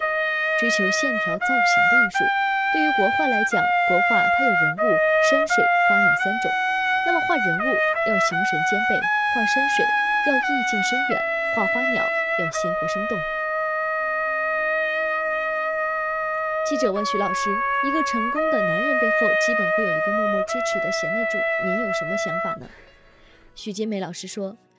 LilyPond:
\new Staff \with { instrumentName = "trumpet" } { \time 4/4 \tempo 4 = 85 dis''2 f''4 g''4~ | g''4 f''4.~ f''16 dis''4 f''16~ | f''8. fis''2 dis''8 e''8 fis''16~ | fis''8. gis''2 fis''4 e''16~ |
e''4.~ e''16 dis''2~ dis''16~ | dis''1 | cis''2 dis''2~ | dis''4 e''2. | }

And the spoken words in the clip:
追求线条造型的艺术。对于国画来讲，国画它有人物、山水、花鸟三种。那么画人物要形神兼备，画山水要意境深远，画花鸟要鲜活生动。记者问徐老师：“一个成功的男人背后，基本会有一个默默支持的贤内助，您有什么想法呢？”许金梅老师说